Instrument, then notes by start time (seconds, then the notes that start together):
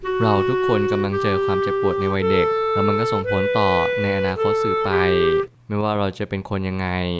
clarinet
0.02 F#4
1.09 G4
2.19 A4
3.24 B4
4.35 A4
4.90 G4